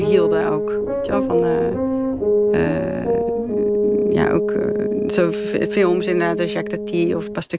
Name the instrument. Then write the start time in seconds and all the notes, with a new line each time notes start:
tuba
0.00 G#3
0.86 C#4
1.09 C4
1.29 A#3
1.73 C4
2.20 G#3
2.63 C#4
3.05 A#3
3.47 G#3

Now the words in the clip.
hielden ook. Weet je wel, van... Uh, uh, ja, ook zo films inderdaad, als Jacques Tati of Buster